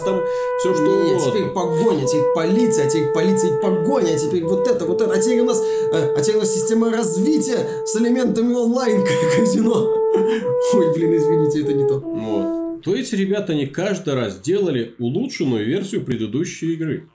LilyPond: \new Staff \with { instrumentName = "horn" } { \time 4/4 \tempo 4 = 150 b'1 | ais'4 b'4 a'2~ | a'2. b'4 | a'1~ |
a'1~ | a'2 b'2 | a'2 b'4. a'8~ | a'4 gis'4 e'2 | }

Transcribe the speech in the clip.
там все что Нет, угодно. теперь погоня, теперь полиция, теперь полиция и погоня, теперь вот это, вот это, а теперь у нас, э, а теперь у нас система развития с элементами онлайн казино. Ой, блин, извините, это не то. Вот. То есть, ребята, они каждый раз делали улучшенную версию предыдущей игры.